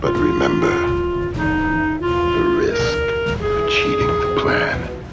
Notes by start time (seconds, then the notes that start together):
0.03 F4
1.35 D#4
1.99 F4
2.69 A#4
3.39 G#4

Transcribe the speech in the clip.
But remember, the risk of cheating the plan,